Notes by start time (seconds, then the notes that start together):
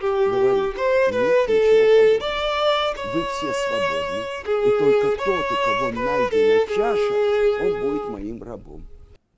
0.00 G4
0.76 C5
1.12 B4
1.47 A4
2.20 D5
2.96 C#5
4.45 G#4
5.18 C#5
5.95 B4
6.30 A4
6.68 G#4